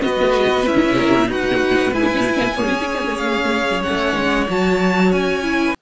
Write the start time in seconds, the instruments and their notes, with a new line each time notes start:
0.00 cello B3, viola F#4, violin B4 D#5
0.65 cello C#4, viola E4, violin E5
0.95 violin A#4
1.26 cello D#4, viola F#4, violin B4 F#5
1.93 cello E4, viola E4, violin G#5
2.55 cello C#4, viola G#4, violin C#5
3.17 violin F5
3.83 cello A3, viola C#4, violin F#5
4.14 cello G#3
4.48 cello F#3, viola F#4, violin A5
5.12 cello C#4, violin G#5
5.43 viola E4
5.64 violin B4